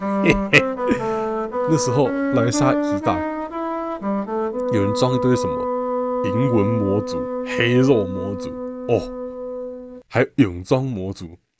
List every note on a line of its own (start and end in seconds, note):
0.00 0.50 G3
0.51 0.76 C4
0.76 0.98 B3
0.98 1.48 A3
1.50 2.00 B3
2.03 2.51 C#4
2.51 3.00 D4
3.00 3.50 D#4
3.50 4.00 E4
4.00 4.25 G3
4.25 4.50 A3
4.50 10.00 B3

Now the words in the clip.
嘿嘿。那时候莱莎一代有人装一堆什么银纹模组、黑肉模组哦，还有泳装模组，